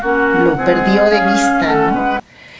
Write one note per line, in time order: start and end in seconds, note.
0.00 0.55 A#3
0.00 0.56 C#4
0.00 0.54 F#4
0.00 1.10 F#5
0.55 1.10 G#3
0.55 1.09 C4
0.55 1.64 G#4
1.09 1.63 C#4
1.09 2.18 C#4
1.09 1.64 F5
1.64 1.91 A3
1.64 1.91 A4
1.64 2.20 F#5
1.93 2.20 G#3
1.93 2.20 B4